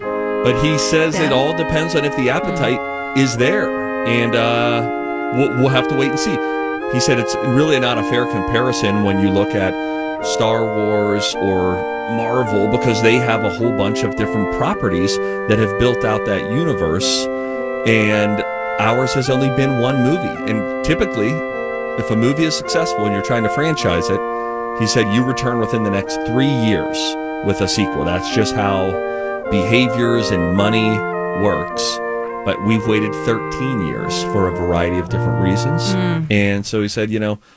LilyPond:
<<
  \new Staff \with { instrumentName = "trumpet" } { \time 4/4 \tempo 4 = 53 gis'4 dis''4 f''4 dis''4 | f''4 g''4 gis''2 | g''4 f''4 g''4 f''4 | e''4 d''2 e''4 |
f''4 g''4 e''2 | f''4 d''2 g''4~ | g''2 f''8 dis''8 f''8 dis''8 | d''8 c''2~ c''8 ais'4 | }
  \new Staff \with { instrumentName = "horn" } { \time 4/4 dis'4 gis'2 c''4 | f'4 ais'4 c''4 ais'4~ | ais'4 c''4 ais'4 a'4 | g'8 a'8 b'2 c''4~ |
c''4 d''4 c''2~ | c''4 ais'2.~ | ais'4 dis''8 d''8 c''8 ais'8 a'4 | ais'2 a'4 f'4 | }
  \new Staff \with { instrumentName = "trombone" } { \time 4/4 c'4 dis'4 cis'4 gis'4~ | gis'4 g'4 gis'4 f'4 | dis'2 d'2 | e'8 f'8 g'2. |
a'4 g'2. | f'2. dis'4~ | dis'8 f'8 g'4 c'4 f'4~ | f'4 g'4 f'8 dis'8 d'4 | }
  \new Staff \with { instrumentName = "tuba" } { \time 4/4 gis4 c'4 cis'4 c'4 | d'4 dis'4 f'4 d'4 | dis'4 a4 ais4 b4 | c'4 g2 c'8 b8 |
a4 b4 c'4 ais4 | a4 ais2 dis'4~ | dis'8 d'8 c'8 ais8 a8 g8 f4 | ais4 dis4 f4 ais,4 | }
>>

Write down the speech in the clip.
But he says it all depends on if the hmm. appetite is there, and uh, we'll, we'll have to wait and see. He said it's really not a fair comparison when you look at Star Wars or Marvel because they have a whole bunch of different properties that have built out that universe, and ours has only been one movie. And typically, if a movie is successful and you're trying to franchise it, he said you return within the next three years with a sequel. That's just how behaviors and money works. But we've waited 13 years for a variety of different reasons. Mm. And so he said, you know,